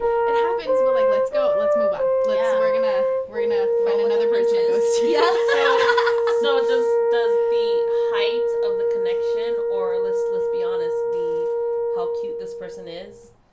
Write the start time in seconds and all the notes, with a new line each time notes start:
0.00 A#4
0.65 C5
1.32 D5
1.97 C5
3.34 A#4